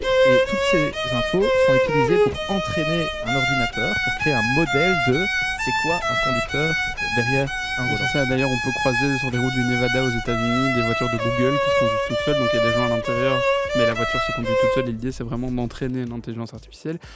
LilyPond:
\new Staff \with { instrumentName = "violin" } { \time 4/4 \tempo 4 = 129 c''4 cis''4 dis''4 c''4 | ais'8 gis'8 dis''2 f''4 | fis''4 gis''4 f''4 fis''4 | a''4 e''4 fis''4 gis''4 |
fis''2 gis''2 | fis''2 e''2 | cis''2 d''2 | cis''4. d''8 e''4 c''4 | }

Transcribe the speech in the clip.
Et toutes ces infos sont utilisées pour entraîner un ordinateur, pour créer un modèle de c'est quoi un conducteur derrière un Oui, volant. c'est ça. D'ailleurs, on peut croiser sur les routes du Nevada aux États-Unis des voitures de Google qui se conduisent toutes seules. Donc il y a des gens à l'intérieur, mais la voiture se conduit toute seule. Et l'idée, c'est vraiment d'entraîner l'intelligence artificielle.